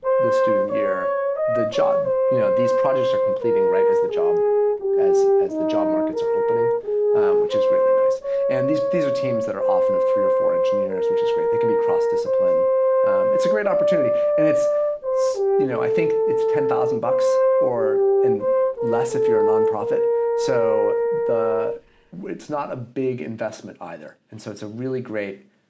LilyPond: \new Staff \with { instrumentName = "horn" } { \time 4/4 \tempo 4 = 88 c''4 cis''4 dis''8 cis''8 c''4~ | c''4 ais'4 gis'4 g'4 | dis'4 ais'4 gis'4 c''4 | cis''2 c''2 |
ais'2 c''2 | d''2 c''8 g'8 a'4~ | a'4 c''4 g'4 c''8 ais'8 | a'4 ais'2. | }